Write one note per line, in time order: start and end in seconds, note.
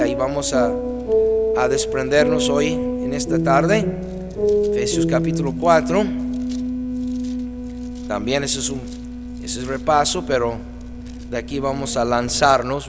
0.00 0.52 C#4
0.52 1.06 B3
1.06 2.15 A3
2.18 3.26 B3
3.26 3.80 E3
3.80 4.35 F#3
4.36 4.90 G#3
4.91 5.46 E3
5.46 12.53 B3